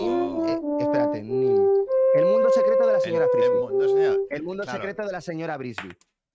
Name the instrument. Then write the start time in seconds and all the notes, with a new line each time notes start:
horn
0.00 F4
0.32 E4
0.61 D4
1.28 G4
1.87 C5
3.09 B4
3.69 G4